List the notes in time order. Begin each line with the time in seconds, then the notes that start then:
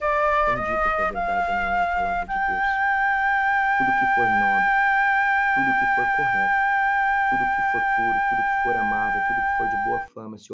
0.00 D5
0.56 D#5
1.13 F5
2.27 G5